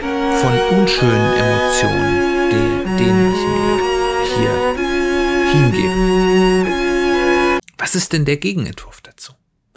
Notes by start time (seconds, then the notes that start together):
0.00 A#3 C#4 A#4 F#5
0.50 F#4
0.95 B3 D#5 G#5
1.89 C#4 F4 C#5
2.85 F#3 F#4 A#5
3.31 G#3
3.79 A#3
4.27 B3
4.75 C#4 F4 G#5
5.70 F#3 F#4 A#5
6.63 C#4 F4 G#5
7.13 B4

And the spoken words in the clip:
von unschönen Emotionen, der, denen ich mir hier hingebe. Was ist denn der Gegenentwurf dazu?